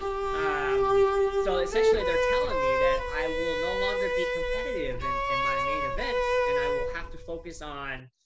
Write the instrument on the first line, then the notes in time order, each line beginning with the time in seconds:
viola
0.00 G4
1.72 A4
1.99 B4
2.49 C5
2.98 B4
5.01 C#5
5.97 B4